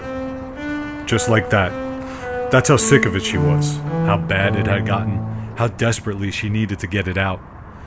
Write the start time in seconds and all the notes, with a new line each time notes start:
0.00 C4
0.55 D4
1.09 B3
1.65 C4
2.20 B3
2.77 A3
3.33 D3
3.87 E3
4.41 A2